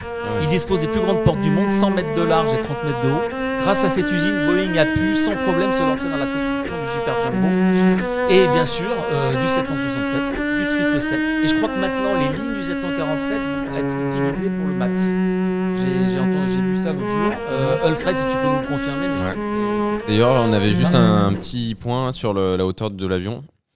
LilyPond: \new Staff \with { instrumentName = "cello" } { \time 4/4 \tempo 4 = 90 ais4 a4 g4 a4 | ais4 c'4 d'4 dis'4 | c'4 cis'4 ais4 fis4 | b4 ais4 c'8 cis'4 d'8~ |
d'8 dis'4 c'4 cis'4.~ | cis'8 cis4 fis2~ fis8~ | fis4. gis8 ais4 c'4 | cis'4 gis4 ais4 f4 | }